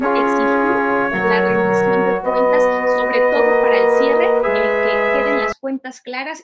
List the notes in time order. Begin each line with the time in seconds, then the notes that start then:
0.00 C#4 F4 G#4 C#5
1.11 F#3 F#4 A#4
2.22 B3 B4 D#5
3.33 A#3
4.42 G#3 G#4 E5